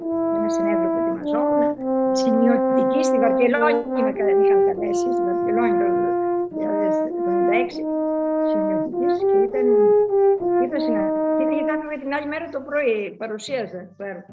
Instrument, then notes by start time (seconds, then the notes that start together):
horn
0.00 E4
1.19 D4
1.76 C4
3.53 A#3
3.83 C4
4.15 G4
4.76 F4
6.51 D#4
7.09 F4
7.73 D#4
8.92 F4
9.18 G4
9.50 G#4
10.08 G4
10.40 F4
10.68 D#4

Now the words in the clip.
ένα συνέδριο που ετοιμαζόμουν, σημειωτική στη Βαρκελόνη με είχαν καλέσει, στη Βαρκελόνη το 1996, σημειωτικής και ήταν, ήρθα στην Αθήνα γιατί θα την άλλη μέρα το πρωί, παρουσίαζα